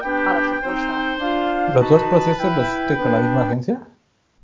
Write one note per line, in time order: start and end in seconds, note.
0.00 0.61 B3
0.00 0.62 D4
0.00 0.61 G4
0.00 1.18 G5
0.61 1.17 C4
0.61 1.21 D#4
0.61 1.79 C5
1.17 1.76 D4
1.17 1.76 F4
1.17 1.78 F5
1.76 2.37 D#4
1.76 2.34 F#4
1.76 3.53 B4
1.76 2.38 A5
2.38 2.96 E4
2.38 3.53 G5
2.96 3.53 B3
2.96 3.53 D4